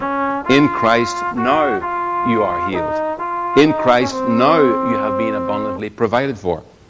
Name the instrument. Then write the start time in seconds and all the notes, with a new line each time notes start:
trombone
0.00 C#4
0.44 F4
1.36 F#4
1.81 F4
2.74 D#4
3.18 F4
3.65 D#4
3.99 C#4
4.10 C4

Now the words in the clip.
In Christ, now you are healed. In Christ, now you have been abundantly provided for.